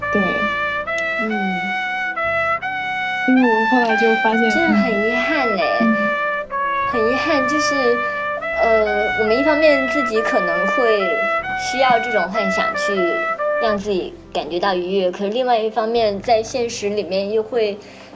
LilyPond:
\new Staff \with { instrumentName = "trumpet" } { \time 4/4 \tempo 4 = 139 d''2 e''4 fis''4~ | fis''4 e''4 fis''4.~ fis''16 g''16 | a''4 g''4 fis''4 e''4~ | e''4 d''2 cis''4 |
d''2.~ d''8 e''8~ | e''8 fis''4 e''2 d''8~ | d''4. e''4 fis''4.~ | fis''8 e''4 d''8 e''4 d''4 | }